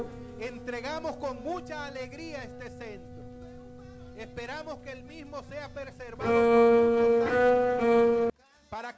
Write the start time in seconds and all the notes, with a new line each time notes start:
0.00 B3
6.24 A#3
7.27 B3
7.79 A#3